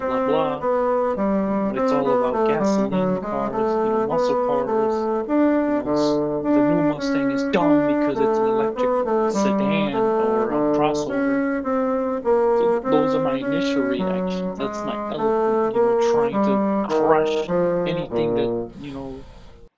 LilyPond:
\new Staff \with { instrumentName = "bassoon" } { \time 4/4 \tempo 4 = 103 c'4 b4 g4 c'8 b8 | a8 g8 fis8 gis8 a4 b4 | a4 d'4 d4 d'4 | cis'4 d'4 a4 b8 a8 |
g4 a4 d4 cis'4 | c'4 ais4 c'4 cis'4 | fis4 gis4 a4 ais4 | g4 dis4 f4 ais,4 | }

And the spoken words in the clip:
blah blah. You know, it's all about gasoline cars. You know, muscle cars. You know, the new Mustang is dumb because it's an electric sedan or um, crossover. So th- those are my initial reactions. That's my elephant. You know, trying to crush anything that you know